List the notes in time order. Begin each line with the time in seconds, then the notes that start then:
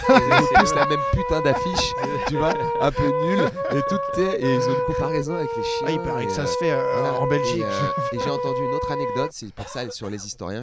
0.02 B4
0.58 C#5
1.15 B4
2.32 A#4
2.93 B4
3.52 C#5
4.38 B4
5.25 A#4
6.40 B4
7.56 C#5
8.13 B4